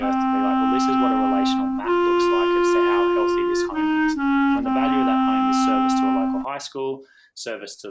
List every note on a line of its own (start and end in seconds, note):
0.00 1.84 C4
1.84 3.69 F4
3.70 4.15 D#4
4.15 4.61 C#4
4.61 6.44 C4